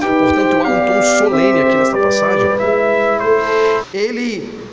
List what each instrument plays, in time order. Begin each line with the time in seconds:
0.00 tuba D#4, trombone G4, horn B4, trumpet G5
0.35 horn C5
0.64 tuba B3, horn D5, trumpet F5
1.30 tuba C4, horn C5, trumpet E5
1.92 tuba G3, horn B4, trumpet D5
2.59 tuba G#3, trombone E4, trumpet E5
3.19 tuba A3, horn A4, trumpet C5